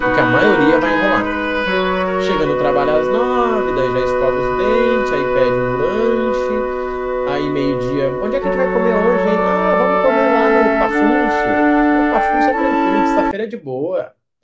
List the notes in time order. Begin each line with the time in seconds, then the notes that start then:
0.00 B3 D#4 F#4 B4
0.40 A#3
0.82 G#3 G#4
1.24 B4
1.65 F#3 F#4 C#5
2.06 A#4
2.44 B3 B4 D#5
8.41 F#3 A4 C#5
9.25 D5
10.04 A3 C#4 E5
10.87 D4 F#5
12.13 G5
12.52 C#4 E4 A5